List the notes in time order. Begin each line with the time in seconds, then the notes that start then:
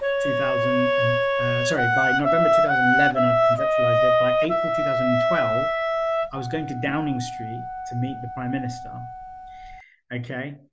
0.00 C#5
1.76 F#5
2.23 E5
2.67 F#5
3.14 E5
3.56 D#5
4.48 E5
6.27 F#5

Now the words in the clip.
2000 and uh, sorry by november 2011 i'd conceptualized it. By april 2012 i was going to downing street to meet the prime minister. Okay?